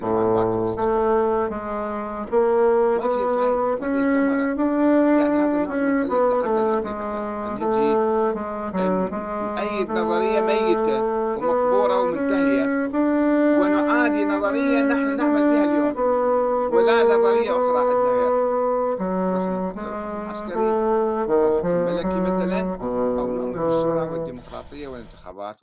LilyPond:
\new Staff \with { instrumentName = "bassoon" } { \time 4/4 \tempo 4 = 79 a,4 a4 gis4 ais4 | b4 cis'4 d'4. cis'8 | b8 a8 gis4 a4 gis8 fis8 | gis4 a2 b4 |
cis'4 d'2 cis'4 | d'4 b4 ais4 b4~ | b4 fis4 gis4 a4 | dis8 f8 fis4 b,4 e4 | }